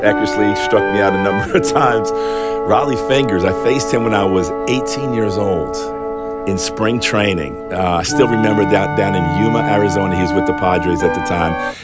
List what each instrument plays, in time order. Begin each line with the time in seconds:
0.00 saxophone D4, tuba D4, flute F#4, trumpet F#5
0.73 tuba G3, flute B4, trumpet G5
1.45 tuba A3, saxophone C#4, flute A4, trumpet E5
8.07 tuba D3, saxophone D4, trumpet F#5
10.25 tuba D4
10.99 tuba B3, flute B4, trumpet G5
11.38 flute C#5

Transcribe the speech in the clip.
Eckersley struck me out a number of times. Rollie Fingers, I faced him when I was 18 years old. in spring training. Uh, I still remember down, down in Yuma, Arizona. He was with the Padres at the time,